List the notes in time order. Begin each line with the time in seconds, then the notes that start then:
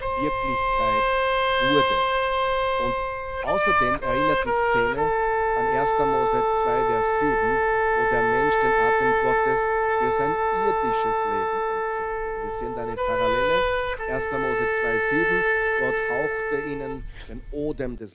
0.00 C5
3.46 D5
4.01 C5
4.45 A#4
4.96 A4
12.96 B4
13.98 A4